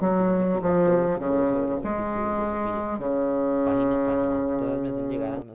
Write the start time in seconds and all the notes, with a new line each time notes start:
0.00 F#3
0.61 F3
1.18 C#3
1.84 G#3
2.98 C#3